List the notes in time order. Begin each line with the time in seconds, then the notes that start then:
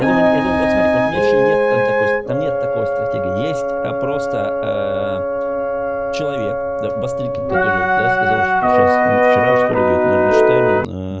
0.00 C4 D#4 D#5 G#5
1.12 G#3 G#4 C5
2.23 C#4 C#5 F5
7.49 F#3 F#4 F#5
8.61 B3 B4 D#5
9.73 D#4 F#4 B4
10.29 A3